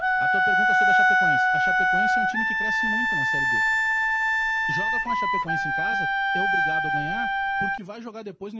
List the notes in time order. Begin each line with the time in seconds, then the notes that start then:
0.00 F#5
2.33 A5
5.05 B5
5.47 G5